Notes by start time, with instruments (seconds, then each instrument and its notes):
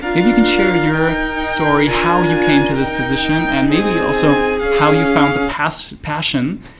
0.00 cello D4, viola F4, violin A#4 F5
0.92 viola D#4, cello D#4, violin G5
1.85 cello D4, viola F4, violin G#5
2.74 cello D#4, viola D#4, violin G5
3.66 cello C4, violin G#4 G#5
4.59 cello C#4, viola C#4, violin F5